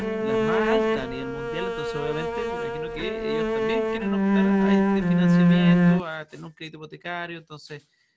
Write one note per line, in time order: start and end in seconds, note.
0.00 0.98 A3
0.98 2.98 A#3
3.00 4.00 A3
4.00 5.00 G3
5.00 6.00 F3